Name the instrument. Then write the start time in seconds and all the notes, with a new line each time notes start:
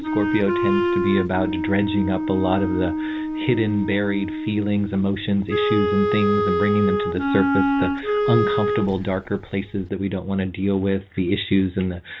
clarinet
0.00 D#4
0.45 F4
1.28 D#4
5.49 G#4
7.15 C#4
8.02 G#4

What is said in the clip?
Scorpio tends to be about dredging up a lot of the hidden, buried feelings, emotions, issues, and things and bringing them to the surface, the uncomfortable, darker places that we don't want to deal with, the issues and the